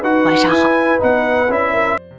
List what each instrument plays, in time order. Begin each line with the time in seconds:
0.00 tuba D#4, trombone F#4, horn B4, trumpet F#5
0.49 tuba E4, trombone E4, trumpet G#5
0.98 tuba B3, trombone D#4, trumpet F#5
1.49 tuba C#4, trombone E4, trumpet E5
1.73 horn A#4